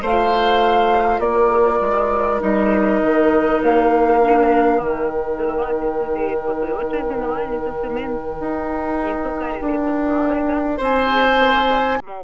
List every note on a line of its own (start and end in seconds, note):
0.00 1.19 A3
0.00 2.40 F4
0.00 1.20 C5
0.00 1.20 F5
1.19 1.79 A#3
1.19 10.77 A#4
1.19 2.40 D5
1.80 2.40 G#3
2.40 3.02 G3
2.40 4.20 D#4
2.40 3.62 D#5
3.02 3.62 D#3
3.62 4.80 A#3
3.62 4.80 F5
4.20 4.79 D4
4.79 8.39 D#3
4.79 11.99 D#4
4.79 10.80 G5
8.39 9.59 D#4
9.60 10.80 D4
10.77 12.00 C4
10.77 11.97 C5
10.77 12.00 G#5